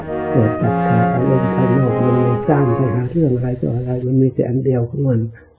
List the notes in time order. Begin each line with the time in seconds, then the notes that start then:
0.00 D#3 A#3 F#4 D#5
0.59 F3 C#4 G#4 F5
1.18 A#4 D#5
1.24 F#3
1.81 G#3 C4 G#4
2.43 C#3 F4 C#5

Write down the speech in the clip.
แต่ตัดขาดอารมณ์ภายนอก มันไม่สร้างไปหาเรื่องอะไรต่ออะไร มันมีแต่อันเดียวของมัน